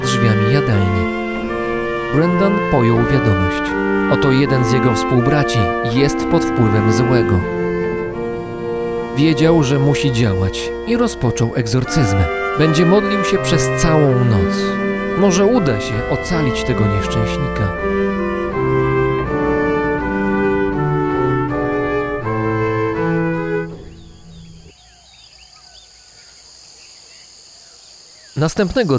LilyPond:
<<
  \new Staff \with { instrumentName = "trumpet" } { \time 4/4 \tempo 4 = 81 d''4 f''4 d''4 c''4 | d''4 ais'4 c''4 d''4 | c''2. d''4~ | d''1 |
f''4 dis''8 d''8 dis''4 d''4~ | d''4 e''2 d''4~ | d''4 c''4 d''4 b'4 | a'4 d''4 c''4 b'4 | }
  \new Staff \with { instrumentName = "viola" } { \time 4/4 ais'4 c''4. ais'8 a'4~ | a'4 g'4 f'2 | e'4 f'4 a'4 ais'4~ | ais'1 |
d''4. b'8 c''4 b'4~ | b'4 c''2. | b'4 g'4 a'4 g'4 | fis'4 gis'4 a'4. gis'8 | }
  \new Staff \with { instrumentName = "clarinet" } { \time 4/4 g'4 f'2. | d'2 c'4 ais4 | c'2 f'2~ | f'1 |
d'8 g'2.~ g'8~ | g'2 a'2 | g'8 f'8 e'4 d'2~ | d'2 e'2 | }
  \new Staff \with { instrumentName = "double bass" } { \time 4/4 g4 a4 ais4 f4 | fis4 g4 a4 ais4~ | ais4 a4 f4 ais4~ | ais1 |
b4 c'4 c4 g4~ | g4 c'8 b8 a8 g8 f4 | g4 c4 fis4 g4 | d8 c8 b,4 a,4 e4 | }
>>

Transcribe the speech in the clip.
drzwiami jadalni. Brendan pojął wiadomość. Oto jeden z jego współbraci jest pod wpływem złego. Wiedział, że musi działać i rozpoczął egzorcyzmy. Będzie modlił się przez całą noc. Może uda się ocalić tego nieszczęśnika. Następnego